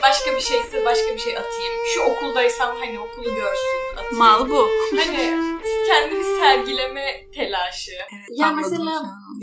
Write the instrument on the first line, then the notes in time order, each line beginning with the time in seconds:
violin
0.00 D5
0.19 C5
0.43 A#4
0.71 A4
1.16 A#4
3.24 C5
3.98 A#4
4.47 A4
4.91 G4
5.05 F4
5.13 E4
5.62 A4
6.09 G4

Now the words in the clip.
Başka bir şeyse başka bir şey atayım. Şu okuldaysam hani okulu görsün atayım. mal bu. Hani kendini sergileme telaşı. Evet, Ya mesela şu an.